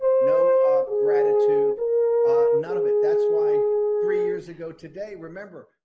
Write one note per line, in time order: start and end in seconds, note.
0.00 0.87 C5
0.87 1.75 G#4
1.77 2.65 A#4
2.66 4.42 G#4